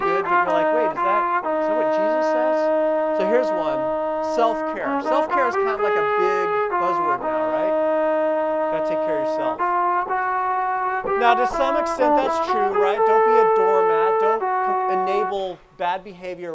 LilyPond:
\new Staff \with { instrumentName = "trombone" } { \time 4/4 \tempo 4 = 125 g'8 f'8 dis'4 f'4 dis'4~ | dis'1~ | dis'2 cis'8 dis'8 f'8 g'8 | gis'2 f'4 dis'4~ |
dis'1 | f'4 fis'2 g'8 fis'8 | e'4 d'8 e'8 fis'8 gis'8 a'4~ | a'2 fis'2 | }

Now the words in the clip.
good, but you're like, wait, is that, is that what Jesus says? So here's one self care. Self care is kind of like a big buzzword now, right? Got to take care of yourself. Now, to some extent, that's true, right? Don't be a doormat. Don't com- enable bad behavior